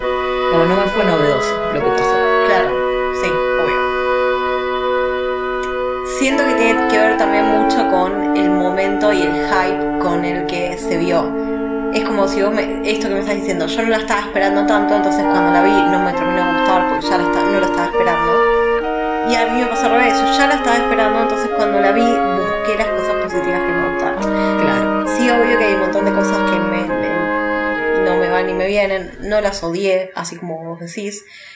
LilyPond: <<
  \new Staff \with { instrumentName = "flute" } { \time 4/4 \tempo 4 = 67 dis''4 e''4 fis''8 e''8 dis''4~ | dis''2. e''8 fis''8 | g''4 fis''2. | e''1 |
fis''4 g''4 a''4 ais''4~ | ais''4 fis''4 g''4 gis''4 | f''4 dis''4 cis''4 dis''4 | c''4 cis''4 c''4 ais'4 | }
  \new Staff \with { instrumentName = "oboe" } { \time 4/4 b'2 cis''4 b'4~ | b'2. a'4 | ais'8 a'2.~ a'8~ | a'1~ |
a'4 ais'4 c''4 ais'4 | d''4 dis''2.~ | dis''8 cis''4 c''8 gis'4 ais'4 | gis'4 ais'4 gis'2 | }
  \new Staff \with { instrumentName = "clarinet" } { \time 4/4 fis'4 gis'4 fis'2~ | fis'2. e'4~ | e'4 d'2. | cis'1 |
d'2 dis'4 f'4 | ais'2. gis'4~ | gis'4. fis'8 f'4 dis'4~ | dis'1 | }
  \new Staff \with { instrumentName = "bassoon" } { \time 4/4 b4 gis4 ais4 b4~ | b2. c'4 | cis'4 d'4 d2 | a1 |
d'2 c'4 d'4 | ais4 dis'4 cis'4 c'4 | cis'4 gis4 cis4 g4 | gis4 g4 gis4 dis4 | }
>>